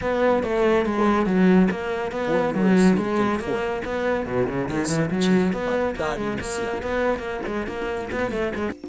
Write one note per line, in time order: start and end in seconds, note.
0.01 0.43 B3
0.43 0.85 A3
0.85 1.26 G#3
1.26 1.68 F#3
1.71 2.11 A#3
2.11 2.54 B3
2.54 2.97 F#3
2.97 3.39 G#3
3.39 3.82 A#3
3.85 4.26 B3
4.26 4.47 B2
4.47 4.68 C#3
4.68 4.88 D#3
4.88 5.09 E3
5.10 5.52 F#3
5.52 5.95 B3
5.96 6.16 A#3
6.16 6.37 G#3
6.40 6.82 A#3
6.82 7.19 B3
7.19 7.40 A#3
7.46 7.67 G#3
7.67 8.09 A#3
8.11 8.31 B3
8.31 8.52 A3
8.55 8.72 G#3